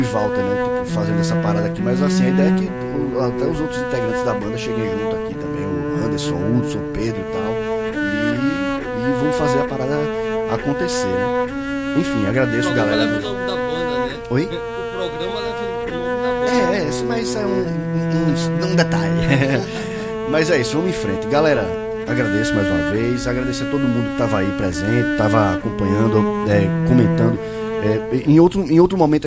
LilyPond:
\new Staff \with { instrumentName = "cello" } { \time 4/4 \tempo 4 = 68 b4 e4 fis4 b,4 | b4 a4 d2 | a4 d'8 cis'8 b4 a4 | b4 cis'4 d'4 b4 |
ais2 b4 b,4 | e2 a2~ | a4 d'4 cis'2 | d'4 gis4 e4 a4 | }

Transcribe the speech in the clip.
o Walter, né? Tipo, fazendo essa parada aqui. Mas assim, a ideia é que o, até os outros integrantes da banda cheguem junto aqui também. O Anderson, o Hudson, o Pedro e tal. E, e vamos fazer a parada acontecer, né? Enfim, agradeço, galera. O programa leva mas... o nome da banda, né? Oi? O programa leva o nome da banda. É, é isso, mas isso é um, um, um, um detalhe. mas é isso, vamos em frente. Galera, agradeço mais uma vez, agradecer a todo mundo que estava aí presente, estava acompanhando, é, comentando. É, em, outro, em outro momento